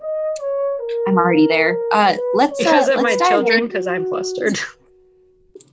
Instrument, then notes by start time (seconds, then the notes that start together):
horn
0.00 D#5
0.39 C#5
0.79 A#4
2.05 B4
2.48 C#5
2.89 B4
3.29 A#4
3.69 F#4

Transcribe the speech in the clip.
I'm already there. Uh, let's because uh, of my let's dive children because i'm flustered